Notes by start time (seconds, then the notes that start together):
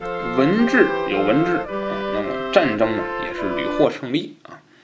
0.00 F3 A4 C5 F5
0.57 G4 G5
0.85 E3
1.10 F3 A4 F5
1.63 G4 B4 D5
1.69 G3
2.22 C4 C5 E5
2.77 F4 A4 C5
3.33 E4 B4 D5
3.62 D4